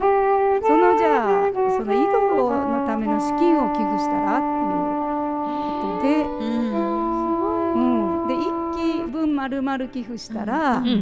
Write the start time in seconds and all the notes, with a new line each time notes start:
0.00 G4
0.60 A4
1.22 G4
1.51 F#4
1.84 G4
2.43 C#4
3.01 D4
6.66 E4